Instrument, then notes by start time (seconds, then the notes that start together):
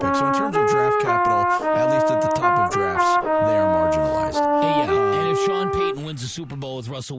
trombone
0.00 C#4
0.53 G#4
1.06 F4
1.61 D#4
2.41 F4
2.71 G4
2.96 F4
3.24 D#4
4.32 D4
4.87 G4